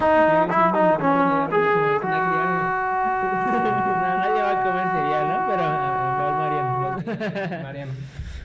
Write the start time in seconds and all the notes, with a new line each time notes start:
0.00 D#4
0.49 E4
0.74 D#4
1.00 C#4
1.51 G#4
2.01 F#4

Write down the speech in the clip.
Y ahí es un buen de morros ahí abriendo como snack diario. no, nadie va a comer cereal, ¿no? Pero va el Mariano. Los Mariano.